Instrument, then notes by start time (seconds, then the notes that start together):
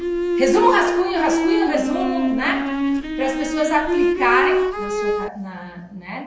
viola
0.00 F4
1.15 E4
1.70 C4
2.43 C#4
3.03 D#4
3.86 F4
4.15 F#4
4.72 G#4